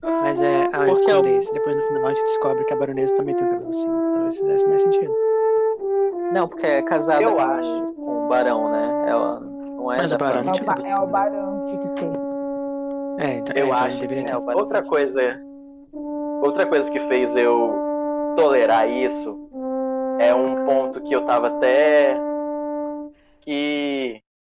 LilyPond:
\new Staff \with { instrumentName = "horn" } { \time 4/4 \tempo 4 = 83 e'8 f'8 g'4 a'2 | g'8 f'8 e'4 g'4 a'4 | g'8 f'8 e'2 d'4~ | d'4 cis'2.~ |
cis'1~ | cis'2 d'2~ | d'2. c'4~ | c'4 d'2. | }